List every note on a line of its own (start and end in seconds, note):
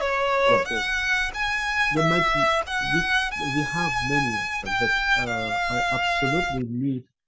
0.00 0.65 C#5
0.65 1.31 F#5
1.33 1.96 G#5
1.96 2.62 E5
2.66 3.31 F#5
3.31 4.62 G#5
4.65 5.26 G5
5.26 6.58 F5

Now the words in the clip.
Okay. there might we we have many of them, but uh, I absolutely need